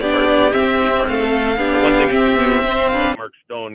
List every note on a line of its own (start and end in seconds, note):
0.00 0.53 B3
0.00 0.51 D4
0.00 1.05 G4
0.00 0.52 D5
0.51 1.56 C4
0.51 1.07 C4
0.51 1.04 E5
1.07 1.57 A3
1.07 1.58 A4
1.07 2.12 F5
1.57 2.09 B3
1.57 2.10 D4
1.57 2.64 G4
2.10 2.36 C4
2.10 3.15 C4
2.10 2.87 E5
2.36 2.63 B3
2.64 2.90 C4
2.64 2.90 C5
2.87 3.15 D4
2.87 3.15 B4
2.87 3.14 F5